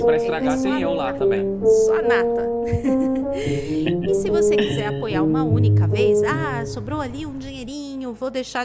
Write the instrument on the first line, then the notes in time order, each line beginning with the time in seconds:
tuba
0.00 A#3
0.39 C4
0.81 C#4
1.19 G3
1.61 A3
2.02 A#3
2.85 C4
3.22 C#4
3.45 C#3
3.66 D#3
3.84 F3
4.05 G3
4.27 G#3
4.68 C#3
5.10 D#3
5.49 G#2
5.91 G#3
6.30 C#3